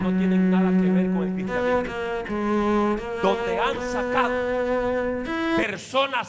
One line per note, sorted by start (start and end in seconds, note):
0.00 1.47 F#3
1.47 1.85 B3
1.87 2.24 A#3
2.28 2.98 G#3
2.98 3.73 A#3
3.75 5.25 B3
5.25 5.62 E4